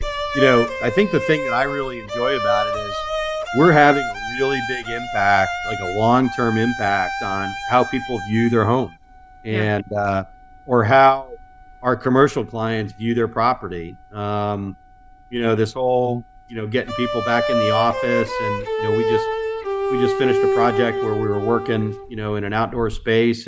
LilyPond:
\new Staff \with { instrumentName = "violin" } { \time 4/4 \tempo 4 = 87 d''4 c''2 d''4 | dis''4 f''4 g''4 f''4~ | f''4 g''2.~ | g''4 fis''2.~ |
fis''1~ | fis''1~ | fis''8 d''4. c''8 b'8 a'4~ | a'8 g'2.~ g'8 | }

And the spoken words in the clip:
you know i think the thing that i really enjoy about it is we're having a really big impact like a long-term impact on how people view their home and yeah. uh or how our commercial clients view their property. Um you know this whole you know, getting people back in the office. And, you know, we just, we just finished a project where we were working, you know, in an outdoor space